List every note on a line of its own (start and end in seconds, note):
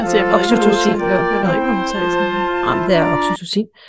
0.00 0.49 F3
0.00 1.47 F4
0.00 0.48 A4
0.00 0.97 F5
0.49 0.97 A3
0.49 0.97 C5
0.97 1.44 A#3
0.97 1.45 D5
0.97 1.93 G5
1.44 1.92 C4
1.44 1.94 E4
1.44 2.90 C5
1.93 2.44 F3
1.93 3.36 F4
1.93 2.89 A5
2.44 2.68 F4
2.68 2.92 E4
2.91 3.36 D4
2.91 3.36 D5
2.91 3.36 A#5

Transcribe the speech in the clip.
altså jeg ved ikke med Oxytocin, jo. Jeg ved Jo. ikke med udtalelsen, men Jamen, det er oxytocin.